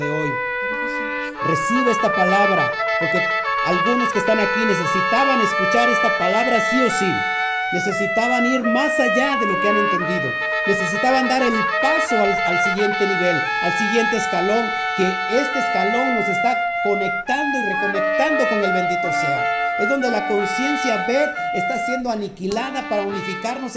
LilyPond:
\new Staff \with { instrumentName = "trumpet" } { \time 4/4 \tempo 4 = 87 b'2 cis''4 d''4 | e''4 cis''4 b'4 cis''4 | d''4 e''4 fis''4. e''8~ | e''8 dis''4 cis''4 dis''4.~ |
dis''8 cis''8 dis''8 f''4 fis''4 gis''8~ | gis''8 fis''2 f''4.~ | f''4 gis''4 dis''4 f''4~ | f''4 fis''2 f''4 | }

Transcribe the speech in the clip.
de hoy. Recibe esta palabra, porque algunos que están aquí necesitaban escuchar esta palabra sí o sí. Necesitaban ir más allá de lo que han entendido. Necesitaban dar el paso al, siguiente nivel, al siguiente escalón, que este escalón nos está conectando y reconectando con el bendito sea. Es donde la conciencia B está siendo aniquilada para unificarnos